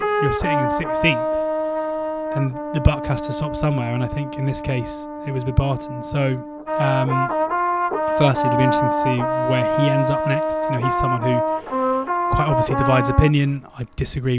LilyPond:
\new Staff \with { instrumentName = "trombone" } { \time 4/4 \tempo 4 = 144 gis'4 d'4 dis'2~ | dis'2 d'2~ | d'1~ | d'1 |
dis'4 f'8 dis'8 f'4 dis'4 | d'2 dis'2~ | dis'2 f'4 dis'4 | c'4 f'4 dis'8 cis'4. | }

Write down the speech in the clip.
you're sitting in 16th, then the buck has to stop somewhere, and I think in this case it was with Barton. So. Um, firstly, it'll be interesting to see where he ends up next. You know, he's someone who quite obviously divides opinion. I disagree